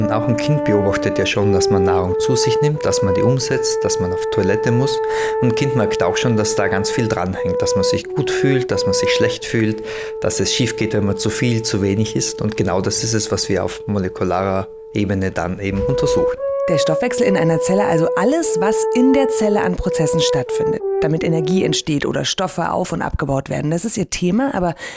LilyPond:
\new Staff \with { instrumentName = "horn" } { \time 4/4 \tempo 4 = 88 d'2 g'4 a'4 | b'4 a'2.~ | a'2~ a'8. b'4 fis'16~ | fis'8. b'4 a'2~ a'16~ |
a'1~ | a'2. b'4 | cis''4 b'2 a'4~ | a'4 b'4 a'8 g'8 fis'4 | }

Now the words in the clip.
Auch ein Kind beobachtet ja schon, dass man Nahrung zu sich nimmt, dass man die umsetzt, dass man auf Toilette muss. Und ein Kind merkt auch schon, dass da ganz viel dranhängt, dass man sich gut fühlt, dass man sich schlecht fühlt, dass es schief geht, wenn man zu viel, zu wenig isst. Und genau das ist es, was wir auf molekularer Ebene dann eben untersuchen. Der Stoffwechsel in einer Zelle, also alles, was in der Zelle an Prozessen stattfindet, damit Energie entsteht oder Stoffe auf und abgebaut werden, das ist Ihr Thema, aber